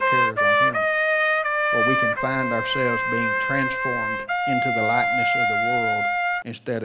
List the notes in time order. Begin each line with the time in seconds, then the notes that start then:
0.00 C5
0.36 D5
0.73 D#5
1.43 D5
2.16 C5
4.28 F5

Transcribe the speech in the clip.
cares on him. Or we can find ourselves being transformed into the likeness of the world instead